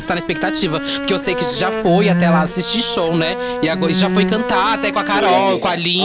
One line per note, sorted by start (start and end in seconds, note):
0.00 0.30 E4
0.30 0.61 D#4
0.65 1.24 C#4
1.24 1.54 B3
1.54 1.85 A3
1.86 2.47 F3
2.47 3.06 A#3
3.06 3.68 B3
3.72 4.34 F#3
4.34 4.63 B3
4.63 4.94 C#4
4.94 5.25 D4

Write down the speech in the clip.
você tá na expectativa. Porque eu sei que já foi até lá assistir show, né? E agora já foi cantar até com a Carol, com a Lin.